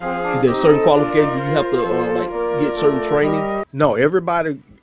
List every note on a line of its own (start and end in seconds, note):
0.00 0.45 F3
0.00 0.21 C4
0.00 0.47 G#4
0.00 0.44 F5
0.21 0.44 D4
0.44 0.91 C4
0.44 0.92 D#4
0.44 0.69 G4
0.44 0.90 D#5
0.69 0.91 A4
0.91 1.15 D4
0.91 3.20 F4
0.91 1.82 A#4
0.91 1.37 D5
1.15 1.38 D#4
1.37 1.84 F4
1.37 2.28 C5
1.82 2.30 F3
1.82 2.27 A4
2.28 2.74 A#3
2.28 3.64 A#4
2.28 3.21 D5
2.74 3.20 A3
3.20 3.64 G3
3.20 3.64 G4
3.20 3.64 D#5